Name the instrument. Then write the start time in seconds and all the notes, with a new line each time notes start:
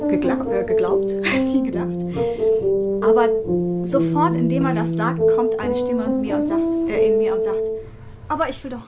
tuba
0.00 D4
0.23 C4
0.45 A#3
0.67 A3
0.87 G3
1.30 C4
1.72 F3
2.15 A#3
2.38 A3
2.61 G3
3.01 A3
3.46 F3
3.91 E3
5.17 A3
5.62 B3
6.05 C4
6.29 D4
6.48 E4
6.93 A3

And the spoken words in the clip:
geglaub, äh, geglaubt, nie gedacht. Hm. Aber sofort, indem er das sagt, kommt eine Stimme in mir und sagt, äh, in mir und sagt, aber ich will doch